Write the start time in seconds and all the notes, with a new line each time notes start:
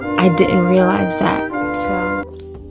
0.00 D4 F4 A#4 F5
0.75 D#4 G5
1.49 D4 F4 B4 F5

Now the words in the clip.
I didn't realize that. So